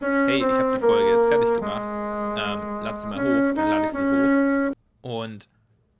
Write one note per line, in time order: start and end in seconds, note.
0.01 0.39 C#4
0.39 0.79 C4
0.81 1.60 A#3
1.60 3.14 G#3
3.14 3.54 C#4
3.55 3.93 D#4
3.93 4.72 C#4